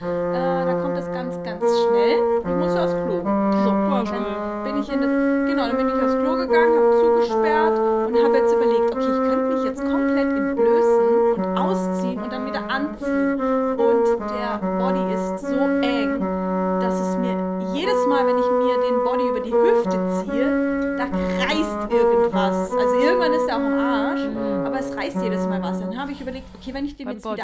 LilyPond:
\new Staff \with { instrumentName = "bassoon" } { \time 4/4 \tempo 4 = 74 f2 ais4 f4 | g4 gis4 cis'4 c'4 | ais4 a4 ais4 c'4 | cis'4 ais4 fis4 gis4 |
cis'8 c'8 ais8 gis8 fis4 cis'4 | fis2 b2 | ais8 fis8 cis'4 fis8 gis8 ais8 fis8 | b4 cis'4 cis4 fis4 | }